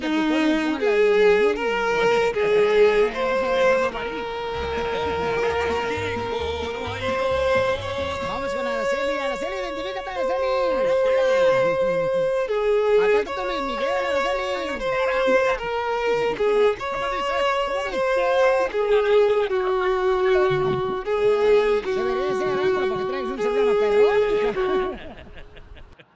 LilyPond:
\new Staff \with { instrumentName = "violin" } { \time 4/4 \tempo 4 = 77 dis'4 gis'4 ais'4 gis'4 | c''4 ais'2.~ | ais'4 c''4 cis''2~ | cis''4 c''2. |
gis'4 cis''2 c''4 | ais'4 gis'8 cis''4. c''4 | gis'4 fis'2 gis'4 | fis'2 gis'4. fis'8 | }